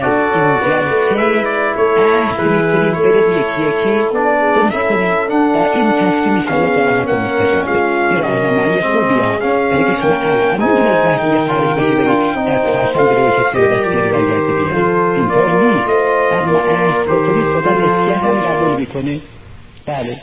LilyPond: <<
  \new Staff \with { instrumentName = "trumpet" } { \time 4/4 \tempo 4 = 102 d''2 e''8 d''8 cis''4 | b'4 cis''2 d''4 | e''4 fis''2 f''4 | fis''4 f''4 dis''2 |
f''4 g''4 gis''4 g''4~ | g''2 f''4 dis''8 d''8 | c''2 d''4 dis''4 | d''4 c''2 d''4 | }
  \new Staff \with { instrumentName = "horn" } { \time 4/4 a'4 b'2 a'4 | gis'4 a'2~ a'8 gis'8 | a'2. gis'4 | ais'4 f'4 ais'4 gis'4~ |
gis'4 ais'4 c''4 ais'4~ | ais'4 c''2 ais'4~ | ais'4 a'4 ais'4 c''4 | ais'2 a'4 ais'4 | }
  \new Staff \with { instrumentName = "trombone" } { \time 4/4 fis'2 e'2~ | e'2. d'4 | e'4 d'2 cis'4~ | cis'2. c'4 |
cis'2 dis'4. f'8 | g'8 f'8 dis'4 f'4 g'4~ | g'4 f'2.~ | f'4 g'4 f'2 | }
  \new Staff \with { instrumentName = "tuba" } { \time 4/4 d'8 cis'8 b8 a8 gis4 a4 | e4 a2 b4 | cis'4 d'2 b4 | ais4 gis4 fis4 gis4 |
cis'8 c'8 ais4 gis4 dis4 | dis'8 d'8 c'8 ais8 a4 g8 f8 | dis4 f4 ais4 a4 | ais4 dis4 f4 ais4 | }
>>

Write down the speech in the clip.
از این جلسه عهد می‌کنیم بریم یکی یکی درست کنیم. با این تصمیم ایشالله دعاهات مستجابه. این راهنمایی خوبیه ها. برای که شما الان نمی‌تونی از مهدی خارج بشی بری در کاشم داری کسی به دست بیاری برگردی بیایی. اینطور نیست. اما عهد بکنی خدا نسیه هم قبول می‌کنه. بله